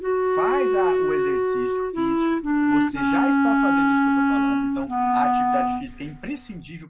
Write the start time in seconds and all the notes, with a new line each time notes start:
0.00 F#4
1.92 E4
2.41 D4
2.92 C#4
4.86 B3